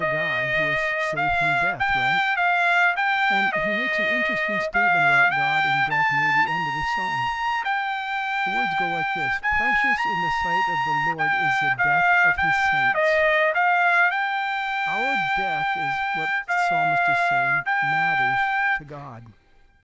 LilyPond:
\new Staff \with { instrumentName = "trumpet" } { \time 4/4 \tempo 4 = 102 dis''2 f''4 g''4 | f''4 g''4 dis''2 | f''4 g''4 a''4 ais''4~ | ais''4 g''2. |
gis''4 ais''2 g''4 | f''4 g''4 dis''4 f''4 | g''1 | f''2 g''2 | }